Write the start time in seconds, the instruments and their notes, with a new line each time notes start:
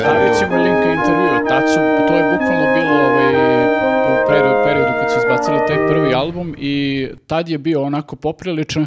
0.00 tuba A#3, trombone D4, horn A#4, trumpet G5
0.49 tuba C4, trombone D#4, horn G#4, trumpet G#5
0.96 tuba D4, trombone F4, horn A#4
1.43 trombone D#4, tuba D#4, trumpet G5
1.91 tuba D4
2.38 tuba C4, horn C5, trumpet G#5
2.84 tuba D4, trombone F4, horn A#4
3.32 tuba D#4, trombone D#4, trumpet G5
3.56 tuba D4
3.80 tuba C4, horn C5
4.06 tuba A#3
4.26 tuba G#3, trumpet F5
4.74 tuba A#3, horn A#4
5.24 trombone D4
5.44 trumpet D#5
5.69 tuba D#3, trombone G4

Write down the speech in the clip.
Stavit ćemo i link na intervju. Tad su, to je bukvalno bilo ovaj, u periodu, periodu kad su izbacili taj prvi album i tad je bio onako popriličan